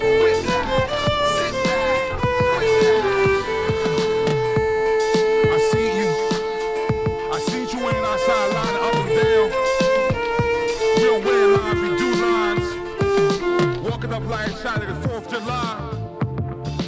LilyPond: \new Staff \with { instrumentName = "violin" } { \time 4/4 \tempo 4 = 139 a'4 b'8 c''8 d''4. c''8~ | c''4 b'4 a'4 g'4 | a'1~ | a'1~ |
a'2 c''2 | ais'4 a'4 c''4. ais'8~ | ais'4 a'4 g'4 f'4~ | f'2 g'4 f'4 | }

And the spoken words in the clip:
Whiplash, sit back. Whiplash. I see you. I see you ain't outside lining up and down. We don't wear lines, we do lines. Walking up like shot at the 4th of July.